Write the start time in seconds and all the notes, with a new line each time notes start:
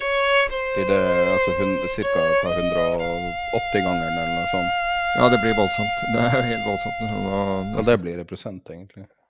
0.00 C#5
0.50 C5
2.01 C#5
2.45 D#5
2.99 F5